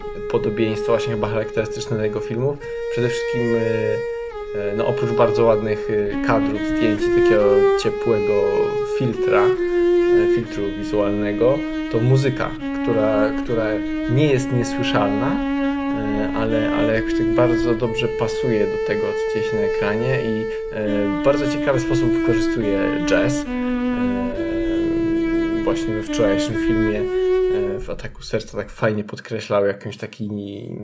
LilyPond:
\new Staff \with { instrumentName = "viola" } { \time 4/4 \tempo 4 = 69 gis'2. ais'4~ | ais'4 gis'2 cis'8 dis'8 | f'8 g'8 gis'4. fis'8 f'4 | dis'2~ dis'8 cis'4 dis'8~ |
dis'8 cis'2~ cis'8 d'8 e'8~ | e'8 a'2.~ a'8 | d'4 e'4 d'4 b4 | e'2 d'8 e'8 fis'4 | }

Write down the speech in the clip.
podobieństwa właśnie chyba charakterystyczne dla jego filmów. Przede wszystkim e, no oprócz bardzo ładnych y, kadrów, zdjęć i takiego ciepłego filtra, e, filtru wizualnego, to muzyka, która, która nie jest niesłyszalna, e, ale, ale jakoś tak bardzo dobrze pasuje do tego, co dzieje się na ekranie i w bardzo ciekawy sposób wykorzystuje jazz. Właśnie we wczorajszym filmie w Ataku Serca tak fajnie podkreślał jakąś taki